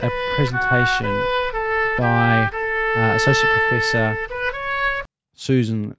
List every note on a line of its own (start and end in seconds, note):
0.00 0.50 B4
0.52 1.02 F#4
1.02 1.52 B4
1.53 2.01 A4
2.01 2.51 G4
2.52 4.28 A4
4.30 4.52 B4
4.52 5.03 C#5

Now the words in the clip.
a presentation by uh, Associate Professor Susan